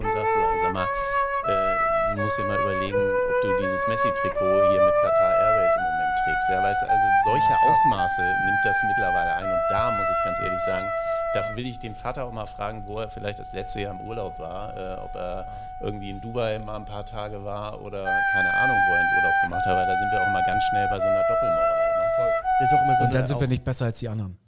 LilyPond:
\new Staff \with { instrumentName = "flute" } { \time 4/4 \tempo 4 = 83 a'4 cis''4 e''4 cis''4 | b'4 cis''4 d''4 e''4 | fis''4. g''8 a''4 g''4~ | g''4 e''2. |
fis''1~ | fis''1~ | fis''4 g''2 fis''4~ | fis''4 e''2 fis''4 | }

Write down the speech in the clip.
und sagt so, ey, sag mal, äh, du musst dir mal überlegen, ob du dieses Messi-Trikot hier mit Qatar Airways im Moment trägst. Ja, weißt du, also solche ja, Ausmaße nimmt das mittlerweile ein. Und da muss ich ganz ehrlich sagen, da will ich den Vater auch mal fragen, wo er vielleicht das letzte Jahr im Urlaub war, äh, ob er ja. irgendwie in Dubai mal ein paar Tage war oder keine Ahnung, wo er einen Urlaub gemacht hat, weil da sind wir auch mal ganz schnell bei so einer Doppelmoral. Ne? Voll. ist auch immer so Und dann sind wir nicht besser als die anderen.